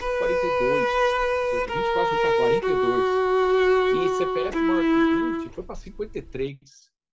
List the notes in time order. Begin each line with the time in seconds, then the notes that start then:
0.00 B4
1.68 A#4
2.61 F#4
4.53 E4